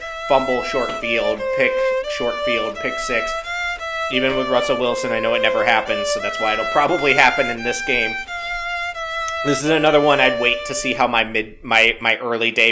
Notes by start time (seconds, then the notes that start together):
0.00 E5
1.01 D5
1.38 C5
2.03 D5
2.75 E5
3.43 F5
3.79 E5
4.13 D5
4.84 C5
5.85 D5
6.19 E5
6.87 F5
7.57 G5
8.26 F5
8.93 E5
9.63 D5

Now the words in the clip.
fumble short field, pick short field, pick six. Even with Russell Wilson, I know it never happens, so that's why it'll probably happen in this game. This is another one I'd wait to see how my mid my my early day